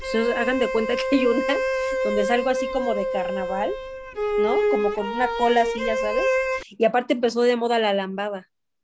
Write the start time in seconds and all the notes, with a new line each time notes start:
0.00 C5
4.14 G#4
4.98 A#4
5.78 C5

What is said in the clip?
Entonces, hagan de cuenta que hay unas donde es algo así como de carnaval, ¿no? Como con una cola así, ya sabes. Y aparte empezó de moda la lambada.